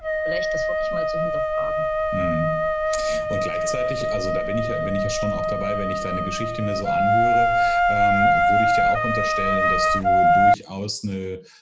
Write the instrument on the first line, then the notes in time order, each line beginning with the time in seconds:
flute
0.00 D#5
6.84 F5
8.94 D#5
10.03 F5